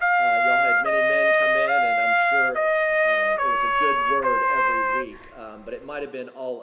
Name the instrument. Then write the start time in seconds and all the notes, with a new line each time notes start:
trumpet
0.00 F5
0.84 D#5
1.67 F5
2.54 D#5
3.37 C#5
4.23 C5